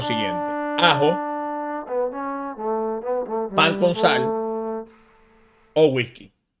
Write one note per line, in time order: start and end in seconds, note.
0.00 1.86 D4
1.88 2.11 B3
2.11 2.56 C#4
2.56 3.02 A3
3.02 3.25 B3
3.26 3.49 A3
3.49 3.93 G3
3.93 4.86 A3